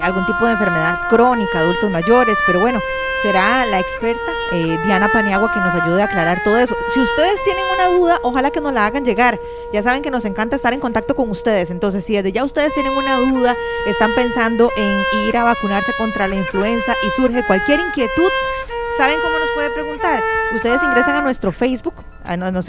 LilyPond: \new Staff \with { instrumentName = "oboe" } { \time 4/4 \tempo 4 = 90 f'2 ais'4 d''4 | c''2 ais'4 a'4 | f'4 g'8 gis'8 ais'4 c''4 | ais'1~ |
ais'2. c''4 | ais'2 c''4 cis''4~ | cis''8 c''16 ais'16 c''4 gis'4 c''4 | ais'2 a'4 f'4 | }